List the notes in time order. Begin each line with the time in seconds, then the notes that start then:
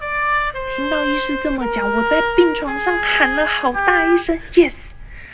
0.00 D5
0.53 C5
1.60 A#4
2.66 G#4
3.73 G4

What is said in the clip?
听到医师这么讲，我在病床上喊了好大一声 “yes”，